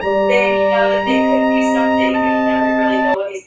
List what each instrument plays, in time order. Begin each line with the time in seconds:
0.00 tuba G3, trombone G4, horn D5, trumpet A#5
1.05 tuba C4, horn D#5
2.13 trumpet A5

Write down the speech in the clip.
Then you know that they could be something, but you never really know what these